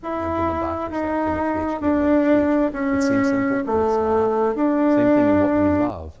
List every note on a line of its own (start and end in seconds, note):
0.02 0.90 E4
0.90 1.80 D#4
1.80 2.71 D4
2.73 3.64 C#4
3.66 4.55 A3
4.55 5.90 D4